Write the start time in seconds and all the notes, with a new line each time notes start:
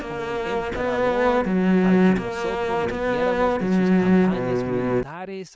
0.00 A#3
0.75 B3
1.44 F#3
2.17 A#3
2.90 B3
3.60 F#3
4.31 B2